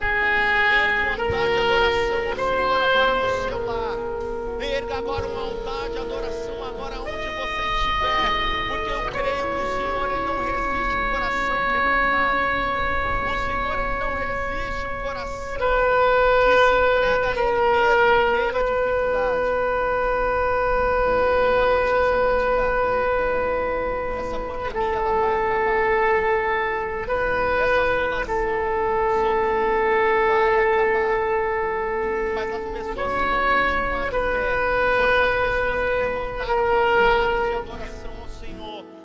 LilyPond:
\new Staff \with { instrumentName = "oboe" } { \time 4/4 \tempo 4 = 51 gis'4 ais'4 c''4 ais'4~ | ais'2 dis''4.~ dis''16 cis''16~ | cis''1~ | cis''4~ cis''16 b'4. ais'4 b'16~ |
b'1~ | b'4 a'2 b'4 | a'1 | cis''4 b'2 ais'4 | }